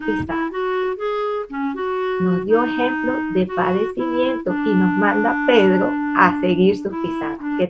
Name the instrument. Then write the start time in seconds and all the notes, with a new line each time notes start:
clarinet
0.00 D#4
0.26 E4
0.51 F#4
0.96 G#4
1.49 C#4
1.74 F#4
2.46 D#4
3.45 F#4
3.95 E4
4.44 D4
6.88 E4
7.38 D4